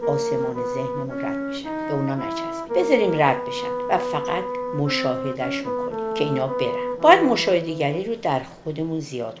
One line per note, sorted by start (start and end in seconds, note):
0.00 0.53 A#3
0.53 1.06 B3
1.07 1.60 C#4
1.63 2.17 D#4
2.17 2.68 E4
2.68 3.21 A#3
3.22 4.83 B3
4.83 5.37 C4
5.38 5.63 C#4
5.63 5.89 B3
5.89 6.43 A3
6.45 6.97 B3
6.97 8.04 E3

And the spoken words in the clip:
آسمان ذهنمون رد بشن. به اونا نچسبیم. بذاریم رد بشن و فقط مشاهدهشون کنیم که اینا برن. باید مشاهدهگری رو در خودمون زیاد